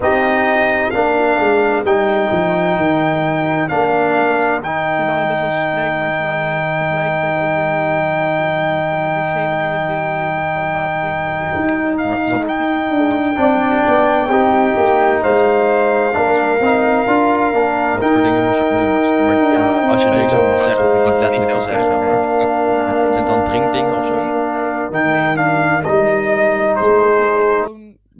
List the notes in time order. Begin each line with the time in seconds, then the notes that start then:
0.00 C4 D#4 G4 D#5
0.90 A#3 D4 A#4 F5
1.39 G#3
1.83 G3 D#4 G5
2.31 F3
2.76 D#3
3.68 A#3 D4 F5
4.60 D#3 D#4 G5
11.55 D#4
11.97 F5
12.48 G5
12.90 D4
13.36 C4 D4 D5
13.87 B3
14.29 C4 D#4 G4
14.76 A#3
15.22 G#3 C5 F5
16.12 A#3 D4 A#4
16.60 C4 D#4
17.07 D4 F4
17.52 A#3 D4
18.00 D#4 G5
19.40 D4
19.82 C4 C5
20.32 A#3
20.76 G#3 F5
21.69 A#3 D4 A#4
24.90 D#3 D#4 G5
25.36 D4 F5
25.83 G3 D#4 D#5
26.75 G#3 G#4 C5